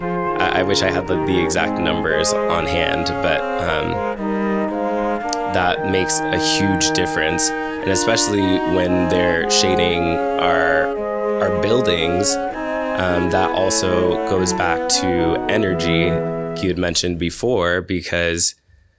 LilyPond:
<<
  \new Staff \with { instrumentName = "flute" } { \time 4/4 \tempo 4 = 115 c''4 ais'2 gis'4 | dis''4 f''2. | dis''4 f''2 g''4~ | g''2~ g''8. gis''16 ais''4~ |
ais''4 gis''4 fis''4 f''4~ | f''4 dis''2 f''8 fis''8 | gis''2. fis''8 gis''16 a''16 | fis''4.~ fis''16 e''2~ e''16 | }
  \new Staff \with { instrumentName = "horn" } { \time 4/4 gis'2 g'4 dis'4 | c''4 cis''2~ cis''8 c''8 | ais'4 c''4 ais'2~ | ais'1 |
dis''2 c''4 cis''4~ | cis''4 c''2 cis''4 | dis''4 gis'4 cis''4. a'8 | b'4. a'8 gis'2 | }
  \new Staff \with { instrumentName = "saxophone" } { \time 4/4 f'2 dis'8 cis'8 c'4 | gis'2. ais'4 | dis'2 d'4 dis'4~ | dis'2. f'4 |
fis'4 dis'4 gis'2~ | gis'1 | dis'4 e'2.~ | e'8 cis'8 dis'4 b2 | }
  \new Staff \with { instrumentName = "cello" } { \time 4/4 f8 dis8 cis4 dis4 gis,4 | gis4 cis'4. c'8 ais8 gis8 | g4 gis4 ais4 dis4~ | dis2 dis'4 d'4 |
dis'4 c'4 gis4 cis'4~ | cis'4 gis2 cis'4 | c'4 cis'8 b8 a8 gis8 a8 fis8 | b4 b,4 e2 | }
>>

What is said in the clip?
I, I wish I had the, the exact numbers on hand, but um, that makes a huge difference, and especially when they're shading our our buildings, um, that also goes back to energy you had mentioned before, because